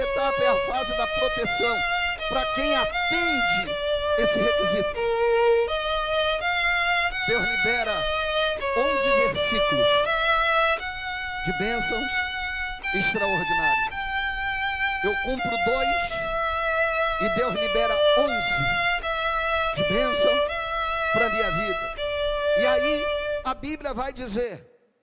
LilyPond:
\new Staff \with { instrumentName = "violin" } { \time 4/4 \tempo 4 = 82 cis''4 dis''4 f''4 dis''4 | f''4 d''4.~ d''16 ais'4 dis''16~ | dis''8. f''4 fis''4 dis''4 cis''16~ | cis''8. d''4 e''4 fis''4~ fis''16~ |
fis''4. g''8 a''4 g''4~ | g''4 f''4 e''2 | d''4 f''4 e''4 d''4 | e''2 d''2 | }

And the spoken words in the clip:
etapa é a fase da proteção, para quem atende esse requisito. Deus libera 11 versículos de bênçãos extraordinárias. Eu cumpro dois e Deus libera onze de bênção para minha vida. E aí a Bíblia vai dizer